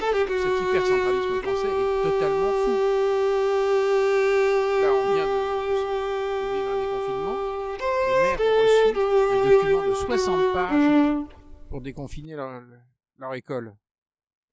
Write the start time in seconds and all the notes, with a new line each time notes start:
0.00 A4
0.12 G4
0.28 F#4
1.44 G4
7.79 C5
8.37 A4
8.94 G4
10.10 F#4
10.68 D4